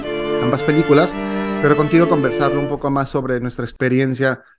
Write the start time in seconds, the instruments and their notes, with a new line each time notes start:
0.00 cello D3, viola A3, violin F4 D5
0.55 viola D4, violin A4 F5
1.12 cello G3, violin A#4 E5
1.66 cello A3, violin A4
1.93 viola C#4
2.19 cello D3, viola F4, violin D5